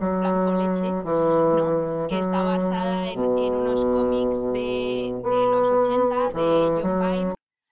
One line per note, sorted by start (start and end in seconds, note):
0.00 1.04 F#3
1.04 2.09 E3
2.10 3.13 F#3
3.13 5.22 B2
5.22 6.28 B3
6.33 6.82 E3
6.82 7.34 F#3